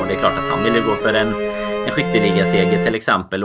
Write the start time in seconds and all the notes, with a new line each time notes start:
0.00 C#3 G#4 C#5 E5
0.98 G#3 C5 D#5
1.96 F3 A4 F5